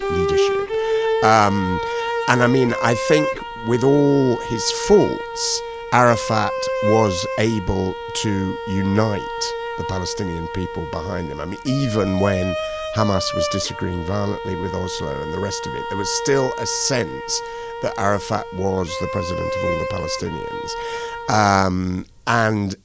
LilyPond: \new Staff \with { instrumentName = "violin" } { \time 4/4 \tempo 4 = 89 g'4 a'4 ais'2 | c''4 ais'2.~ | ais'4 c''2 ais'4~ | ais'1~ |
ais'4~ ais'16 dis''2 d''8.~ | d''16 ais'2.~ ais'8.~ | ais'1 | c''2 ais'2 | }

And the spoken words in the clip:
leadership. Um, and I mean, I think with all his faults, Arafat was able to unite the Palestinian people behind him. I mean, even when Hamas was disagreeing violently with Oslo and the rest of it, there was still a sense that Arafat was the president of all the Palestinians. Um, and